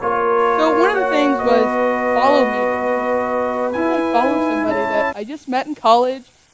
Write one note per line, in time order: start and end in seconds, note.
0.00 1.42 A#3
0.00 0.92 F4
0.00 0.94 A#4
0.00 0.93 C#5
0.92 3.74 F#4
0.92 1.39 C#5
0.92 1.38 F#5
1.38 3.75 B3
1.38 4.68 B4
1.38 3.72 D#5
3.72 4.19 E4
3.72 5.13 E4
3.72 4.66 G#5
4.19 4.66 D#4
4.67 5.13 C#4
4.67 5.13 C#5
4.67 5.13 A5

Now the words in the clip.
So one of the things was follow me. I'm like, why would I follow somebody that I just met in college?